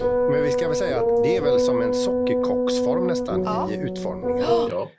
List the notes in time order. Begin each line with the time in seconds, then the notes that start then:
0.00 B3
0.94 A#3
1.41 B3
3.29 F#3
4.22 B3
4.46 A#3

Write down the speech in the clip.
Men vi ska väl säga att det är väl som en sockerkaksform nästan Ja. i utformningen. Ja.